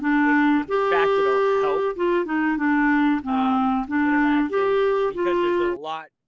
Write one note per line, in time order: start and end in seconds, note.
0.00 0.64 D4
0.68 1.95 G4
1.96 2.25 F4
2.25 2.57 D#4
2.57 3.21 D4
3.22 3.86 C4
3.87 4.49 D4
4.49 5.13 G4
5.14 5.76 F4